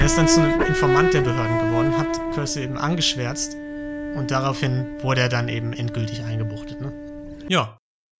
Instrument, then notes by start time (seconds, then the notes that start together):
cello
0.00 E4
0.63 F#4
1.24 E4
2.46 D4